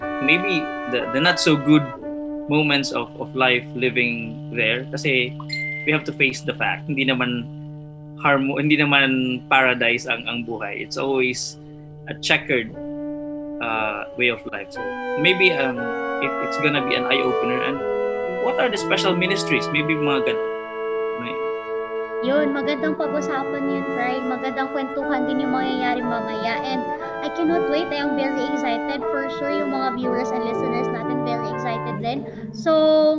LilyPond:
<<
  \new Staff \with { instrumentName = "trumpet" } { \time 4/4 \tempo 4 = 60 d''4 e''4 fis''2~ | fis''1~ | fis''1~ | fis''2~ fis''8. g''4 fis''16~ |
fis''16 e''8 d''4 e''4. d''8 cis''16~ | cis''2. e''4~ | e''4 fis''4 a''4 g''4 | fis''4 e''4 d''4. c''8 | }
  \new Staff \with { instrumentName = "horn" } { \time 4/4 a'1~ | a'1~ | a'1~ | a'2~ a'8. b'4 cis''16~ |
cis''8. b'2 a'8 gis'8 a'16~ | a'1~ | a'1~ | a'2~ a'8 g'8 fis'4 | }
  \new Staff \with { instrumentName = "trombone" } { \time 4/4 fis'4 e'4 d'2~ | d'1~ | d'1~ | d'2.~ d'8. cis'16~ |
cis'8. fis'4 b4 e'4~ e'16~ | e'2. cis'4~ | cis'4 d'4 e'8 d'8 e'8 cis'8 | d'4 e'4 a4 d'4 | }
  \new Staff \with { instrumentName = "tuba" } { \time 4/4 d'4 cis'4 d'4 d4~ | d1~ | d1~ | d8. d'4 cis'4 b4 ais16~ |
ais8. b8 a8 gis8 fis8 e4 a16~ | a1~ | a4 d'4 cis'4. a8 | d'4 a8 g8 fis8 e8 d4 | }
>>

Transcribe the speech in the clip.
maybe the, the not so good moments of, of life living there. Kasi we have to face the fact hindi naman harm hindi naman paradise ang ang buhay. It's always a checkered uh, way of life. So maybe um it, it's gonna be an eye opener and what are the special ministries? Maybe mga ganon Ano? Yun, magandang pag-usapan yun, Fry. Magandang kwentuhan din yung mangyayari mamaya. And I cannot wait. I am very excited. For sure, yung mga viewers and listeners natin, very excited din. So,